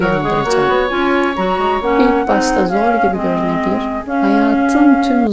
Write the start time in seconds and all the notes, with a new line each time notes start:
0.00 F#3 A#4 C#5 F#5
0.22 G#3 G#4
0.44 A#3 F#4
0.67 B3
0.88 C#4 F4 G#5
1.36 F#3 F#4 A#5
1.58 G#3
1.80 A#3 C#4 F#5
2.25 C4 D#4 G#4
2.68 C#4 F5
3.12 G#3 C4 D#5
4.06 C#4 F5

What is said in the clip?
uyandırıcı ama. İlk başta zor gibi görünebilir, hayatın tüm